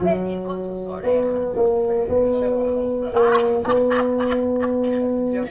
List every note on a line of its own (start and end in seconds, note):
0.00 1.02 F#3
1.02 1.55 B3
1.56 2.08 A#3
2.08 3.12 B3
3.12 3.65 A#3
3.65 5.47 B3